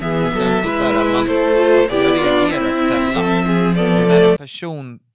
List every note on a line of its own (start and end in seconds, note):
0.00 0.32 E3
0.00 0.62 B3
0.00 0.33 G#4
0.00 1.25 E5
0.33 0.63 F#3
0.33 0.64 A4
0.63 1.25 G#3
0.63 1.55 E4
0.63 1.27 B4
1.26 1.88 A3
1.26 1.90 A4
1.26 1.89 C5
1.55 1.86 F4
1.88 2.50 B3
1.88 2.22 E4
1.88 2.17 G4
1.88 2.49 D5
2.17 2.53 D4
2.17 2.48 F4
2.49 3.13 C4
2.49 3.76 C4
2.49 3.13 E4
2.49 3.74 E5
3.13 4.36 F3
3.13 3.45 A4
3.46 3.76 G#4
3.75 4.06 B3
3.75 4.36 A4
3.75 4.36 D5
4.06 4.36 A3